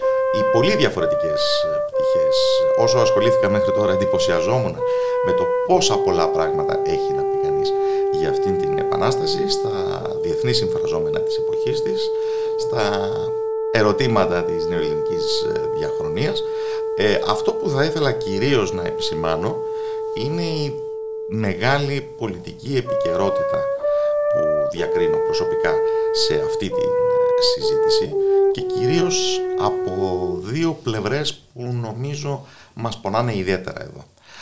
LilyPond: \new Staff \with { instrumentName = "horn" } { \time 4/4 \tempo 4 = 63 c''4 d''4 c''2~ | c''4 b'4 g'2~ | g'2~ g'8 a'4.~ | a'1~ |
a'1~ | a'1 | cis''4 d''4 a'2 | b'4 a'8 g'8 fis'2 | }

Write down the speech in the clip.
οι πολύ διαφορετικές πτυχές. Όσο ασχολήθηκα μέχρι τώρα εντυπωσιαζόμουν με το πόσα πολλά πράγματα έχει να πει κανείς για αυτήν την επανάσταση, στα διεθνή συμφραζόμενα της εποχής της, στα ερωτήματα της νεοελληνικής διαχρονίας. Ε, αυτό που θα ήθελα κυρίως να επισημάνω είναι η μεγάλη πολιτική επικαιρότητα που διακρίνω προσωπικά σε αυτή τη ε, συζήτηση και κυρίως από δύο πλευρές που νομίζω μας πονάνε ιδιαίτερα εδώ.